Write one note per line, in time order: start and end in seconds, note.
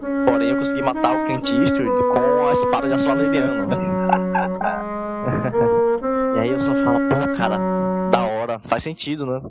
0.00 0.92 C#4
0.93 1.39 D#4
1.42 1.83 C#4
1.83 2.75 B3
2.76 3.67 C#4
3.67 4.59 F#3
4.59 5.51 G#3
5.51 5.97 A#3
6.01 6.45 C4
6.45 7.37 C#4
7.38 8.30 F#3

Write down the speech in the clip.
porém, eu consegui matar o Clint Eastwood com a espada de aço valeriano. E aí o Sam fala, pô, cara, da hora, faz sentido, né?